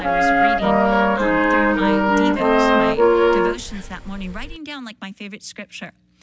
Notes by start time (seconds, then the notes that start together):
0.00 C#4 G#4 F5
0.58 G3 A#3 A#4 D#5
0.89 C#5
1.16 G#3 D#4 G#4 C5
1.75 G3 A#4
2.07 D4
2.35 A3 C4 C5 D#5
2.95 A#3 F4 A#4 C#5